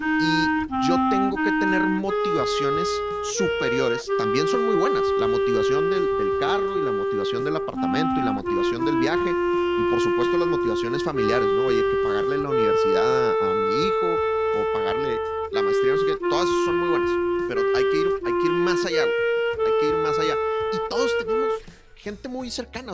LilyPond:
\new Staff \with { instrumentName = "clarinet" } { \time 4/4 \tempo 4 = 89 dis'4 c'4 dis'4 gis'4~ | gis'4 ais'4 g'2~ | g'2.~ g'8 c'8~ | c'8 f'8 e'8 f'2~ f'8~ |
f'8 g'2 a'4.~ | a'2. g'4 | f'2 g'4 f'4 | ais'4 a'2 ais'8 a'8 | }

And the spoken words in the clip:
Y yo tengo que tener motivaciones superiores. También son muy buenas. La motivación del, del carro y la motivación del apartamento y la motivación del viaje. Y por supuesto las motivaciones familiares, ¿no? Oye, que pagarle la universidad a, a mi hijo o pagarle la maestría, no sé qué. Todas son muy buenas. Pero hay que ir, hay que ir más allá, güey. Hay que ir más allá. Y todos tenemos gente muy cercana.